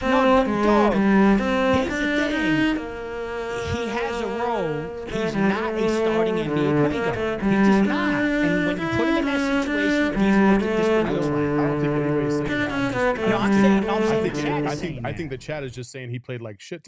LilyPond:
\new Staff \with { instrumentName = "cello" } { \time 4/4 \tempo 4 = 130 c'4 gis4 g4 c'4 | d'4 dis'4 ais2~ | ais2. a8 g8 | a2 d4 ais8 a8 |
g4 d'2 e'4 | cis'4 d'4 g4 a4 | d2. d'8 cis'8 | b8 a8 g4 a4 d4 | }